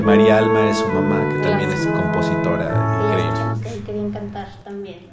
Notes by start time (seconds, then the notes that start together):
0.00 A3 E4 C#5
0.88 D3 F#4 B4
1.36 G#3
1.56 F#3
1.75 E3 G#3 E4
2.68 A2 C#4 A4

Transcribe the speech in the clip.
María Alma es su mamá, que también Clásico. es compositora Sí, increíble. Ya que querían cantar también.